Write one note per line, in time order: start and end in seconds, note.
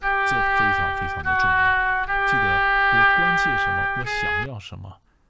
0.02 1.24 G4
1.24 2.07 F#4
2.07 4.04 G4
4.04 4.46 G#4